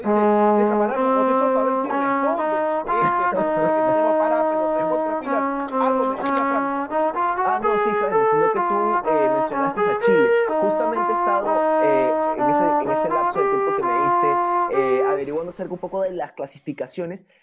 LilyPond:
\new Staff \with { instrumentName = "trombone" } { \time 4/4 \tempo 4 = 126 gis2 c'2 | cis'4 dis'4 f'4 dis'4~ | dis'2. cis'4 | c'4 cis'4. dis'8 f'8 fis'8 |
gis'4 a'4 f'4 dis'4 | cis'8 gis'8 ais'4 dis'4 f'4 | dis'2 d'4 dis'8 f'8 | g'4 f'2 g'4 | }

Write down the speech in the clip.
Dice, déjame hablar con José Soto a ver si responde. Este productor que tenemos para, pero recontra pilas. Algo me decía Franco. Ah, no, sí, Jaime, sino que tú eh, mencionaste a Chile. Justamente he estado eh, en, ese, en este lapso de tiempo que me diste eh, averiguando acerca un poco de las clasificaciones